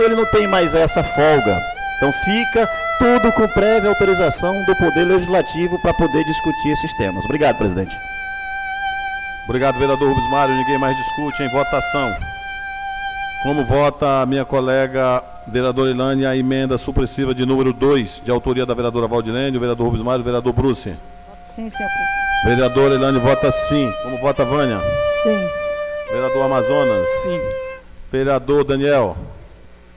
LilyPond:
\new Staff \with { instrumentName = "violin" } { \time 4/4 \tempo 4 = 69 e''4 f''4 g''4 e''4 | f''4 g''4 a''2~ | a''4 g''2 a''4~ | a''4 f''4 g''2 |
f''1~ | f''1~ | f''4 g''4 dis''2 | d''2 c''2 | }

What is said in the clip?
ele não tem mais essa folga. Então fica tudo com prévia autorização do Poder Legislativo para poder discutir esses temas. Obrigado, presidente. Obrigado, vereador Rubens Mário. Ninguém mais discute em votação. Como vota a minha colega vereadora Ilane a emenda supressiva de número 2, de autoria da vereadora Valdilene, o vereador Rubens Mário e o vereador Bruce? Sim, senhor presidente. Vereadora Ilane vota sim. Como vota Vânia? Sim. Vereador Amazonas? Sim. Vereador Daniel?